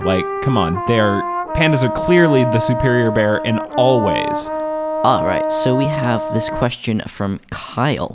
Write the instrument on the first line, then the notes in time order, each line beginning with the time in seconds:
trombone
0.00 G4
0.74 F4
1.46 D#4
3.70 D4
4.43 D#4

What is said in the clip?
Like, come on, they are pandas are clearly the superior bear in all ways. All right, so we have this question from Kyle.